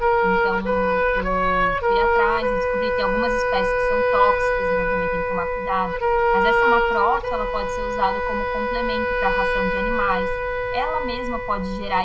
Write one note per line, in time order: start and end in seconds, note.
0.00 0.60 A#4
0.64 1.23 B4
1.23 1.81 C#5
1.81 2.41 A#4
2.41 6.00 B4
6.00 7.20 A#4
7.22 12.02 B4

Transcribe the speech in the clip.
Então, eu fui atrás e descobri que tem algumas espécies que são tóxicas, então também tem que tomar cuidado. Mas essa macrófita, ela pode ser usada como complemento para a ração de animais ela mesma pode gerar